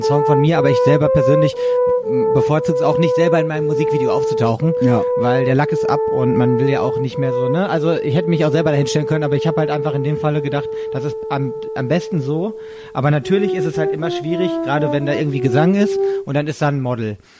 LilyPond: \new Staff \with { instrumentName = "horn" } { \time 4/4 \tempo 4 = 118 a'4 b'4 c''4 b'4 | a'4 b'2 a'4~ | a'4 b'2 a'4~ | a'2 b'4 a'4~ |
a'1~ | a'1~ | a'2 fis'4 g'8 f'8 | e'4 d'8 e'8 fis'4 g'4 | }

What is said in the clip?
Song von mir, aber ich selber persönlich bevorzuge es auch nicht selber in meinem Musikvideo aufzutauchen, Ja. weil der Lack ist ab und man will ja auch nicht mehr so. Ne, also ich hätte mich auch selber dahin stellen können, aber ich habe halt einfach in dem Falle gedacht, das ist am am besten so. Aber natürlich ist es halt immer schwierig, gerade wenn da irgendwie Gesang ist und dann ist da ein Model.